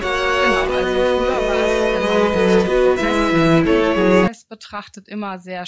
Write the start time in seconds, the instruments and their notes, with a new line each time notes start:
0.00 cello A#3, viola F#4, violin C#5 F#5
0.66 cello B3, violin B4 D#5
1.35 cello A3
2.00 cello G#3, viola G#4
2.34 cello F#3, viola A4
2.66 cello B3, viola F#4
2.96 cello G#3, viola E4, violin E5
3.32 cello E3
3.63 cello A3, violin A4 C#5
3.96 cello F#3, violin G#4